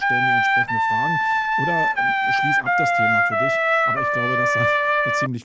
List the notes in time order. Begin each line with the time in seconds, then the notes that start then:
0.00 G5
0.67 A5
1.95 G5
2.65 F5
3.31 E5
3.96 D5